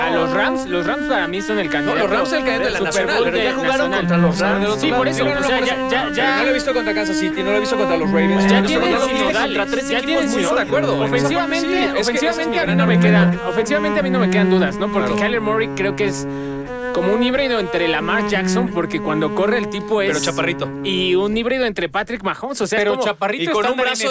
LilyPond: \new Staff \with { instrumentName = "cello" } { \time 4/4 \tempo 4 = 90 c'4 d'4 dis'8 d'8 c'4 | ais4 c'4 f8 g8 c4 | c'4 d'4 dis'4 c'4 | g4 c'4 cis'2 |
cis4 cis'4 ais4 f4 | ais8 gis8 fis4 gis4 cis4~ | cis4 b4 ais4 gis8 fis8 | gis2 cis2 | }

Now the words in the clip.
a los Rams, los Rams para mí son el candidato. los Rams son el candidato de la Super Nacional, pero ya jugaron Nacional. contra los Rams. otro Sí, lado. Por eso, no, no, o no, sea, ya- ya- Ah, ya- no lo he visto contra Kansas City, no lo he visto contra los Ravens. Ya tienen contra tres ya equipos muy de acuerdo. Ofensivamente, sí. Es que ese es ofensivamente a mí no me queda, argumento. ofensivamente a mí no me quedan dudas, ¿no? Porque Claro. Kyler Murray creo que es como un híbrido entre Lamar Jackson, porque cuando corre el tipo es Pero chaparrito. y un híbrido entre Patrick Mahomes, o sea, Pero como- chaparrito Y con un brazo,